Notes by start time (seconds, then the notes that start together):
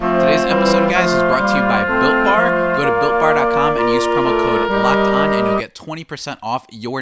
0.00 F3 A3 C4 F4
0.47 E3 G3
0.92 F3 A3 F4 C5
1.38 G3 A#3
1.86 A3 C4
2.34 F3 A3
2.79 A#3 D5
3.75 F4 A#4
4.23 A3
4.67 G3 G4 D#5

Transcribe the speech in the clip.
Today's episode, guys, is brought to you by Built Bar. Go to builtbar.com and use promo code Locked On, and you'll get 20% off your